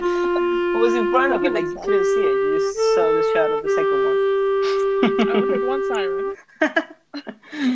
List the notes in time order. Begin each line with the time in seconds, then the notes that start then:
0.00 F4
1.84 G4
2.74 A4
3.63 G4